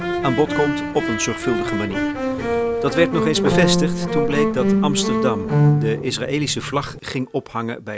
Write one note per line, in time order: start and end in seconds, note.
0.00 0.22 F4
0.22 0.46 E4
0.47 0.95 D4
0.96 1.42 E4
1.42 1.65 F4
1.65 1.89 E4
1.93 2.15 D4
2.15 2.39 C4
2.40 2.88 A#3
2.90 3.12 C4
3.12 3.33 A3
3.33 3.45 G3
3.50 4.06 F3
4.06 4.30 A#3
4.32 4.56 A3
4.56 5.03 G3
5.03 5.49 A3
5.49 5.97 D3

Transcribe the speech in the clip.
aan bod komt op een zorgvuldige manier. Dat werd nog eens bevestigd toen bleek dat Amsterdam de Israëlische vlag ging ophangen bij